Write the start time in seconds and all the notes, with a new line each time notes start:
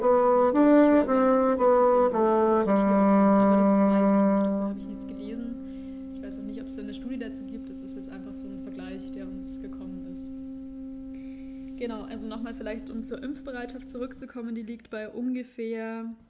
0.00 B3
0.52 D4
1.06 C4
1.57 B3
2.12 A3
2.65 G3
4.72 C4